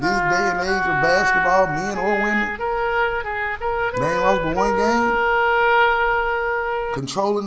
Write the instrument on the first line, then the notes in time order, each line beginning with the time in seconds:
oboe
0.00 F4
0.65 F#4
1.93 G#4
2.58 A#4
3.24 G#4
3.60 A#4
3.92 B4
4.55 A#4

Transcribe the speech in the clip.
this day and age of basketball, men or women, they ain't lost but one game. Controlling